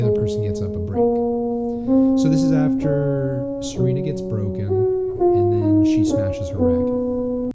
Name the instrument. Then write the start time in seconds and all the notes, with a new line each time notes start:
tuba
0.00 G#3
0.93 A#3
1.86 C4
2.81 C#4
3.76 F#3
4.68 F#4
5.19 F4
5.60 D#4
6.09 C#4
6.58 B3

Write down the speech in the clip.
other person gets up a break. So this is after Serena gets broken and then she smashes her racket.